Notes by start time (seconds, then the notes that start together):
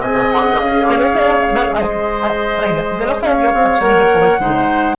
0.00 C4 G#4 D#5 G#5
0.32 F#5
0.58 C#4 F5
0.87 C#5
1.18 C#3
1.76 G#3 C5 D#5
3.21 C#4 C#5 F5
3.53 C4
3.79 A#3 A#4 F#5
4.40 G#3 D#4 C5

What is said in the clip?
ואתה יכול גם להיות... זה לא חייב, אבל אה, רגע, זה לא חייב להיות חדשני ופורץ דרך.